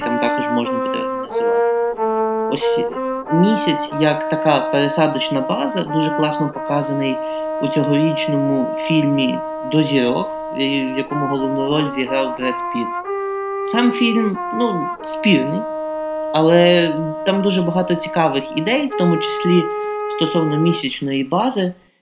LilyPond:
\new Staff \with { instrumentName = "trombone" } { \time 4/4 \tempo 4 = 92 d'4 c'4 ais4 a4 | ais8 c'8 d'4 dis'2~ | dis'4 d'4 dis'2~ | dis'1~ |
dis'4 f'8 dis'8 cis'8 dis'8 f'4 | g'2 f'4 dis'4~ | dis'1~ | dis'4 gis'2. | }